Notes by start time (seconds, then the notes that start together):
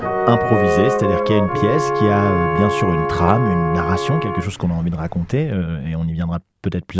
0.00 F#3 F#4 A#4 D#5
0.47 G#3 C5
1.01 F4 C#5
1.26 D#4
1.48 C#3 F4 G#4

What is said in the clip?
improvisé, c'est-à-dire qu'il y a une pièce qui a euh, bien sûr une trame, une narration, quelque chose qu'on a envie de raconter, euh, et on y viendra peut-être plus